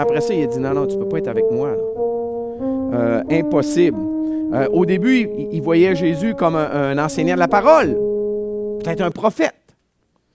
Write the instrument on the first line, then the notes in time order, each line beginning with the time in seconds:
tuba
0.01 A#3
0.68 G3
1.32 A3
1.95 A#3
2.59 C4
3.27 D4
3.92 D#4
4.56 G#3
5.89 C#4
7.16 C4
7.49 A#3
7.84 G#3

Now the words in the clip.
après ça, il a dit non, non, tu ne peux pas être avec moi. Là. Euh, au début, il, voyait Jésus comme un, enseignant de la parole, peut-être un prophète.